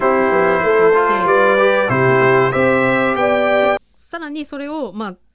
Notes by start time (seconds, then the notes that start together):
0.00 C4 E4 G4 C5
0.31 B3
0.62 A3 A4
0.94 F4
1.24 G3 B4 D5
1.58 G4
1.88 C3 E4 G4 C5
2.52 C4 G4 C5 E5
3.15 B3 D5 G5